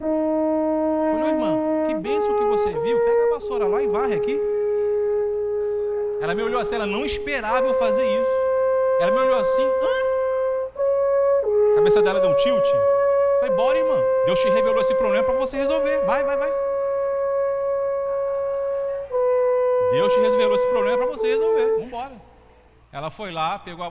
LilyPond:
\new Staff \with { instrumentName = "horn" } { \time 4/4 \tempo 4 = 88 dis'2. gis'4 | ais'4 gis'2.~ | gis'2. c''4~ | c''2.~ c''8. cis''16~ |
cis''8. gis'4 cis''2 c''16~ | c''2~ c''8. cis''4~ cis''16~ | cis''1 | b'2. a'4 | }